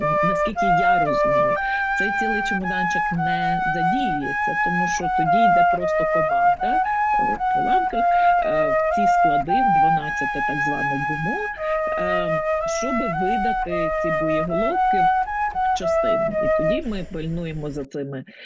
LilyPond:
\new Staff \with { instrumentName = "flute" } { \time 4/4 \tempo 4 = 114 d''4 f''4 d''4 g''4~ | g''4 gis''4 fis''2 | gis''4. fis''8 f''4 dis''4 | f''8 fis''8 gis''4 fis''4 f''4 |
dis''4 f''4 g''4 gis''4~ | gis''2 dis''2 | e''4 fis''4 dis''4. e''8 | fis''4 gis''8 fis''8 e''4 dis''4 | }